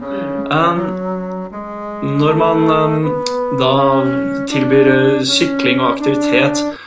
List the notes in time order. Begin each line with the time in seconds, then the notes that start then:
0.00 C#3
0.75 F#3
1.51 G#3
2.25 A3
3.02 B3
3.75 C#4
4.49 D4
5.26 C#4
5.99 D4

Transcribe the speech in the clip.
Mm. Um, når man um, da tilbyr sykling og aktivitet,